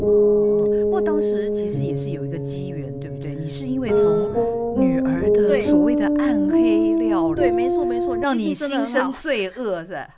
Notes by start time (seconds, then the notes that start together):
0.00 G#3
1.73 C#3
3.87 G#3
4.34 A#3
4.75 C4
5.21 G#3
5.64 D4
6.49 E4
7.38 F4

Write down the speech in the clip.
哦哦哦。不过当时其实也是有一个机缘，对不对？你是因为从女儿的所谓的暗黑料理，对，没错没错，让你心生罪恶是吧？